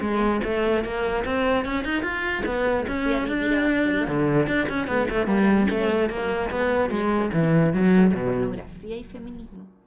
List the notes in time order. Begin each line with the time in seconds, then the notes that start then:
0.00 G#3
0.44 A3
0.84 A#3
1.24 C4
1.65 C#4
1.84 D#4
2.02 F4
2.45 B3
2.87 C#4
3.28 D4
4.07 D3
4.46 D4
4.69 C#4
4.87 B3
5.09 A3
5.26 G3
5.70 A3
6.09 A#3
6.50 B3
6.90 G#3
7.33 E3
7.73 F#3
8.14 B2